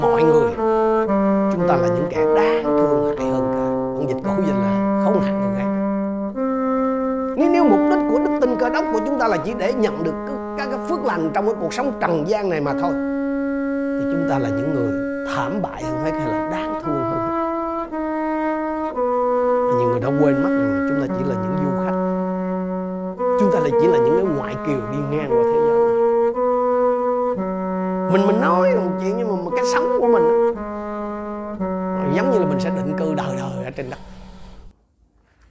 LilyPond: \new Staff \with { instrumentName = "bassoon" } { \time 4/4 \tempo 4 = 57 ais8 a8 g8 f8 dis8 d8 c4 | g2 c'4 d'4 | dis'4 gis2. | cis'2. dis'4 |
e'4 dis'4 b4 cis'4 | fis2 b8 ais8 gis4 | ais4 b4 fis2 | b8 ais8 gis4 fis2 | }